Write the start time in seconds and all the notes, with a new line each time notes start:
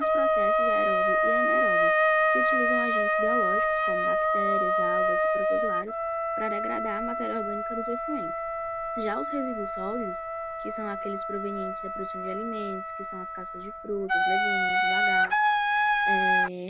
0.00 D#5
5.86 E5
14.09 F#5
15.30 G#5